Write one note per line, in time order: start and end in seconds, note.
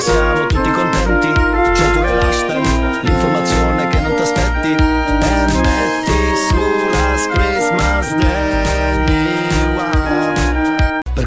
0.00 0.52 A#3
0.00 0.52 F4
0.00 0.50 C#5
0.07 0.53 A#4
0.53 1.06 C4
0.53 1.04 D#4
0.53 1.03 A4
0.53 1.05 C5
1.04 1.31 D4
1.04 2.54 F4
1.04 1.52 A#4
1.04 1.55 A#4
1.31 1.56 D#4
1.52 2.06 F4
1.52 2.02 A4
1.52 2.04 F5
2.02 2.52 A#3
2.02 2.52 D5
2.02 3.04 G5
2.52 3.02 C4
2.52 3.04 E4
2.52 2.80 C5
2.81 3.04 A#4
3.02 4.02 F3
3.02 4.05 C4
3.02 4.02 A4
3.02 4.53 F5
4.02 4.56 A#3
4.02 4.54 D4
4.02 5.52 A#4
4.53 7.54 D#4
4.53 5.04 D#4
4.53 5.53 G5
5.04 5.53 D4
5.53 5.77 C4
5.53 6.03 C5
5.53 6.03 G#5
5.77 6.02 A#3
6.03 6.28 G#3
6.03 6.53 C#5
6.03 6.52 A#5
6.28 6.53 G3
6.53 7.54 G#3
6.53 7.53 C5
6.53 7.29 G#5
7.29 8.01 F5
7.54 8.04 A#3
7.54 8.04 D4
7.54 11.02 A#4
8.01 9.52 D#3
8.01 10.04 D#4
8.01 10.01 G5
9.52 10.02 D#4
10.04 10.52 D4
10.04 10.54 F4
10.04 10.54 G#5
10.52 11.02 D#4
10.52 11.02 G5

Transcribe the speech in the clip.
siamo tutti contenti. C'è pure l'hashtag, l'informazione che non ti aspetti. E metti sulla Christmas degli wow. Per